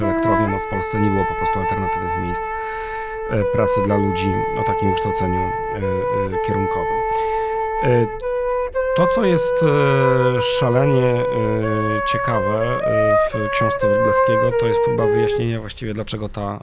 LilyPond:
\new Staff \with { instrumentName = "flute" } { \time 4/4 \tempo 4 = 124 e'4 a'2.~ | a'2. b'4 | a'1 | b'4 a'2.~ |
a'4 b'4 c''4 b'4~ | b'1 | cis''4. c''8 cis''8 dis''4 cis''8~ | cis''8 c''4. ais'4 gis'4 | }